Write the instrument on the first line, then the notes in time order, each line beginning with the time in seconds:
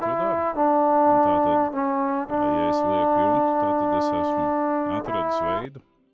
trombone
0.00 E4
0.55 D4
1.71 C#4
2.27 D4
5.05 E4